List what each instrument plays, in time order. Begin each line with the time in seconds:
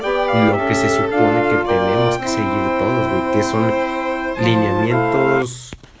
0.00 bassoon B3, saxophone G4, violin D5, trumpet G5
0.28 trumpet F5
0.53 bassoon C#4, violin A4, trumpet E5
1.10 bassoon D4, saxophone F4, trumpet F5
1.64 bassoon A#3, violin D5, trumpet G5
2.18 bassoon C4, saxophone E4, violin C5
4.34 bassoon F3, saxophone F4, trumpet A5
4.87 bassoon A3, saxophone E4, trumpet F5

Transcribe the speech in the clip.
lo que se supone que tenemos que seguir todos, güey, que son lineamientos